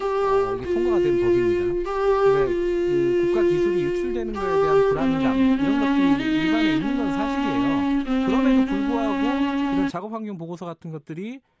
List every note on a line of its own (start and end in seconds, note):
0.00 0.59 G4
0.64 1.85 F4
1.85 2.46 G4
2.46 4.32 F4
4.34 4.96 G4
4.96 5.58 C4
5.58 6.18 C#4
6.18 6.80 D#4
6.81 8.05 C#4
8.05 8.67 C4
8.67 9.90 C#4